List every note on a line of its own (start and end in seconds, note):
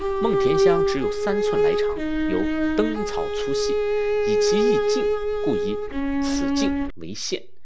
0.00 0.98 G4
0.99 1.96 G#4
1.96 2.95 D#4
2.95 5.90 G#4
5.91 6.89 C#4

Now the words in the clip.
梦田香只有三寸来长，由灯草粗细，以其意静，故以此静为限。